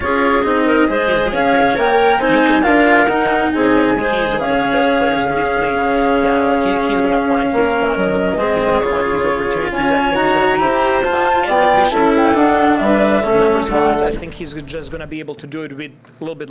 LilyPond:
<<
  \new Staff \with { instrumentName = "flute" } { \time 4/4 \tempo 4 = 136 cis''4 dis''2 f''4 | g''4 gis''4 f''4 fis''4 | gis''2 f''2~ | f''1~ |
f''2 dis''2 | cis''2 gis''4 ais''4~ | ais''4 a''4 g''4 a''8 g''8 | fis''4 e''2 fis''4 | }
  \new Staff \with { instrumentName = "clarinet" } { \time 4/4 gis'4. ais'8 c''4 cis''4~ | cis''4 c''4 ais'2 | gis'4 c''4 cis''2 | gis'1~ |
gis'4 ais'2 gis'4~ | gis'2 cis''2 | c''2 d''4 a'4~ | a'4 b'4 a'2 | }
  \new Staff \with { instrumentName = "cello" } { \time 4/4 f'4 dis'4 gis'2 | ais'4 dis'4 f'4 dis'4~ | dis'4 gis'2. | cis'1~ |
cis'2. c'4 | f'2. fis'4 | g'4 f'2 e'4 | d'2 cis'4 a4 | }
  \new Staff \with { instrumentName = "bassoon" } { \time 4/4 cis'4 c'4 gis4 cis'4 | ais4 c'4 d'4 dis'4 | c'4 gis4 cis'2~ | cis'4 cis2. |
cis'4 ais4 fis4 gis4 | cis2 cis'4 dis'4 | e'4 f'4 b4 cis'4 | d'4 g4 a4 d4 | }
>>